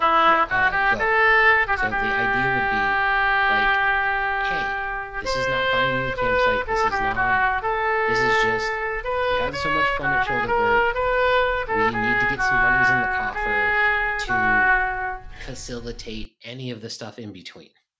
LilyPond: \new Staff \with { instrumentName = "oboe" } { \time 4/4 \tempo 4 = 126 e'4 fis'8 g'8 a'4. g'16 fis'16 | g'1~ | g'2. c''4~ | c''4 b'4 a'8 g'8 fis'4 |
a'2. b'4 | cis''4 fis'8 gis'8 ais'4 b'4~ | b'8 a'8 gis'4 fis'2 | gis'2 fis'2 | }